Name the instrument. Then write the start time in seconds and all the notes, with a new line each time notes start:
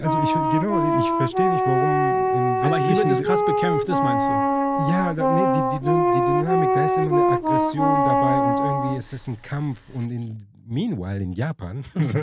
saxophone
0.00 D#4
0.65 E4
1.30 F#4
3.22 G#4
3.84 C#4
5.15 C4
5.81 F4
6.43 F#4
7.06 F4
7.40 D#4
7.73 C#4